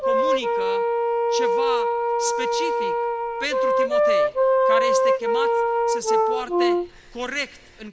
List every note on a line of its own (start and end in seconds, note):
0.00 0.40 C5
0.40 3.46 A#4
3.49 3.88 C5
3.88 4.30 D5
4.34 5.19 C5
5.19 6.01 A#4
6.01 6.43 A4
6.45 6.88 F4